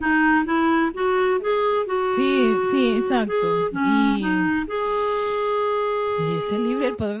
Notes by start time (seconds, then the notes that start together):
0.00 D#4
0.45 E4
0.94 F#4
1.40 G#4
1.86 F#4
3.26 G#4
3.71 C#4
4.19 D#4
4.67 G#4